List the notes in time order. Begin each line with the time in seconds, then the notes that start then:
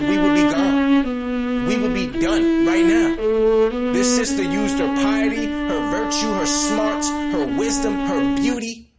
0.00 D4
0.53 C#4
1.03 B3
2.14 E4
3.18 A3
3.70 B3
4.26 C#4
5.35 D4
7.47 C#4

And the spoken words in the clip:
we would be gone. We would be done right now. This sister used her piety, her virtue, her smarts, her wisdom, her beauty